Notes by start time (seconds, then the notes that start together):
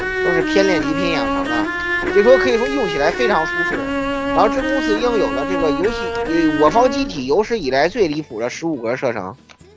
0.00 F#4
0.41 D#4
0.82 C#4
1.45 D#4
1.64 F4
2.09 F#4
2.49 G#4
3.13 F#4
3.32 F4
3.75 C#4
4.60 D#4
5.00 C#4
5.85 A#3
6.26 D#4
6.69 C#4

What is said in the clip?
都是偏练级偏养成的，就说可以说用起来非常舒适。然后真宫四鹰有了这个游戏我方机体有史以来最离谱的十五格射程